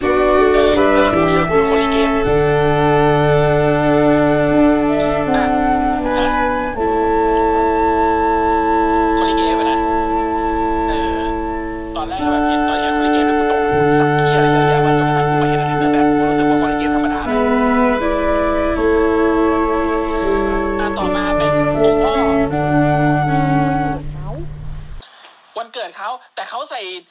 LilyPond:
<<
  \new Staff \with { instrumentName = "flute" } { \time 4/4 \tempo 4 = 80 d''4 e''2 fis''4~ | fis''2~ fis''8 e''8 fis''4 | gis''4 a''2.~ | a''1~ |
a''16 fis''2.~ fis''8.~ | fis''2. e''4 | d''4 cis''2. | d''4 e''4 fis''2 | }
  \new Staff \with { instrumentName = "violin" } { \time 4/4 fis'4 b'8 g'8 a'2~ | a'1 | b'4 cis''2.~ | cis''1~ |
cis''16 a'2.~ a'8.~ | a'2. b'4~ | b'4 a'2.~ | a'1 | }
  \new Staff \with { instrumentName = "viola" } { \time 4/4 d'2 cis'4 d'4~ | d'1~ | d'4 e'2.~ | e'1~ |
e'16 d'2.~ d'8.~ | d'2. b4 | e'1 | d'4. cis'8 d'4 cis'4 | }
  \new Staff \with { instrumentName = "tuba" } { \time 4/4 b8 a8 g8 e8 a4 d4~ | d2 d'4 c'4 | b4 a2.~ | a1~ |
a16 d'2 d4.~ d16~ | d4 d'2 gis4~ | gis4 a2 g4 | fis8 d8 a4 d2 | }
>>